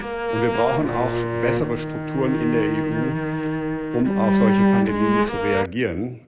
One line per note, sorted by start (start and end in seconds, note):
0.00 0.81 A#3
0.82 1.61 A#2
1.61 4.04 D#3
4.05 4.86 G3
4.87 5.27 G#3
5.27 5.66 A#3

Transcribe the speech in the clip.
Und wir brauchen auch bessere Strukturen in der EU, um auf solche Pandemien zu reagieren.